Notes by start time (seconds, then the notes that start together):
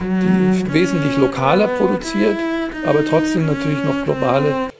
0.00 F#3
0.68 C#4
1.33 B3
2.03 E4
2.72 D#4
3.40 C#4
4.07 C4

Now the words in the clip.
die wesentlich lokaler produziert, aber trotzdem natürlich noch globale